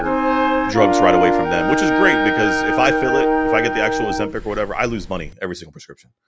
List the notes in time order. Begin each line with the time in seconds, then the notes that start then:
0.00 C4 D#4 C5 G#5
0.73 D4 F4 A#4 F5
1.43 D#4 G5
1.49 D#4
2.88 D#3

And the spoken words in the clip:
your drugs right away from them, which is great because if I fill it, if I get the actual Ozempic or whatever, I lose money every single prescription.